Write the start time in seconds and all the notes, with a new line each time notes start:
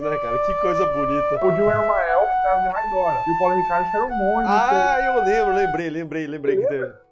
0.00 D5
1.36 E5
2.05 F#5
2.73 A5
4.08 F#5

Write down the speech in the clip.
né, cara? Que coisa bonita. O Jill era uma elfa, servo de Raidora. E o Paulo Ricardo era um monge. Ah, eu lembro, lembrei, lembrei, lembrei que teve.